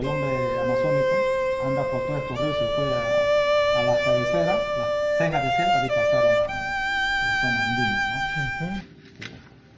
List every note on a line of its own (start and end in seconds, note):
0.02 2.35 C5
2.35 5.29 D5
5.32 5.89 F5
5.89 6.48 D5
6.48 8.81 G5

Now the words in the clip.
el hombre amazónico anda por todos estos ríos, se fue a, a las cabeceras, las cejas de selva, y pasaron a la zona andina, ¿no?